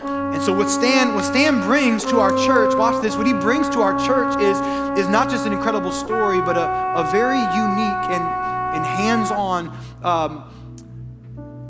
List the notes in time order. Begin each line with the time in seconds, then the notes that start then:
0.00 C#4
2.02 C4
3.04 C#4
6.09 F#4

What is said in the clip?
And so what Stan, what Stan brings to our church, watch this, what he brings to our church is, is not just an incredible story, but a, a very unique and, and hands-on um,